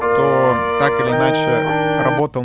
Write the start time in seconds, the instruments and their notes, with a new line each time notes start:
0.00 tuba A#3, trombone F4, horn A#4, trumpet D5
1.06 tuba D#3, trombone D#4, trumpet G5
1.68 trombone D4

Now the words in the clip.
кто так или иначе работал